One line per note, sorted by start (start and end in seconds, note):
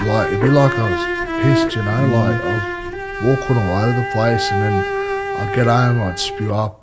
0.00 0.41 G4
0.47 1.26 F4
1.26 1.68 E4
1.69 2.92 F4
2.92 6.49 G4